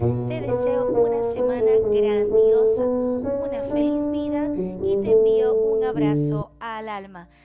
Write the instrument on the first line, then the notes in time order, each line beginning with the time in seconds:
tuba
0.00 B2
0.47 B3
0.93 A#3
1.36 B3
1.59 A3
1.82 G#3
2.30 A3
2.76 B3
3.23 C#4
3.70 D4
4.56 F#3
4.80 G3
5.05 A3
5.94 D3